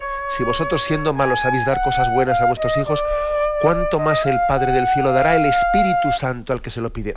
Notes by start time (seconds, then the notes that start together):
0.00 C#5
1.13 G#5
1.69 F#5
2.26 F5
2.56 D#5
2.85 D5
3.96 D#5
4.23 F5
4.53 F#5
5.06 F5